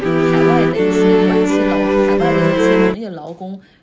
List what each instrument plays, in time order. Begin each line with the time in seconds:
0.00 cello E3, viola B3, violin E4 G4
0.73 cello F#3, viola A3, violin D4 A4
1.47 cello G3, viola G3, violin B4
2.18 cello E3, violin E4 C5
2.56 cello F#3, viola A3